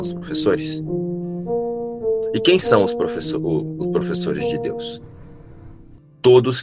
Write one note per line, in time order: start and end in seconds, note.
0.00 0.27 F3
0.27 0.86 D#3
0.87 1.45 F3
1.45 2.00 A#3
2.00 2.59 A3
2.63 3.21 A#3
3.21 3.78 D#3
3.78 4.37 F3
4.38 4.97 A#3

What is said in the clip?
dos Professores? E quem são os, professor, os professores de Deus? Todos